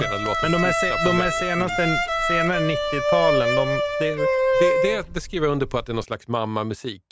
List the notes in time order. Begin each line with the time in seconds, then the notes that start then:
0.00 E5
1.67 F5
2.07 E5
2.52 D5
4.17 C5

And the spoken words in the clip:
spelade låten Men de se, de här senaste, Mm. senare 90-talen, de, det, Det, det, det skriver jag under på att det är någon slags mammamusik.